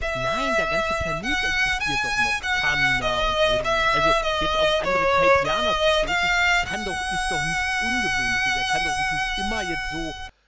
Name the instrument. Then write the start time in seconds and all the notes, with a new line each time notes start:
violin
0.01 E5
1.22 F#5
1.80 G#5
2.42 F#5
3.01 D#5
3.64 E5
4.22 D#5
4.84 C#5
5.45 D#5
6.07 F5
6.65 F#5